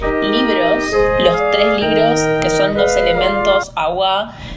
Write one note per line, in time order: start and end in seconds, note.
0.00 0.89 D#4
0.00 0.91 G4
0.00 0.90 A#4
0.00 1.33 D#5
0.89 1.80 G#3
0.89 1.81 G#4
0.89 1.37 C5
1.33 1.80 D5
1.33 1.78 F5
1.80 2.72 D#3
1.80 2.72 A#4
1.80 3.16 D#5
1.80 2.71 G5
2.73 3.63 G#3
2.73 3.20 B4
2.73 3.63 F5
3.16 3.63 F4
3.16 3.62 D5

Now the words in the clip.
libros, los tres libros que son los elementos agua,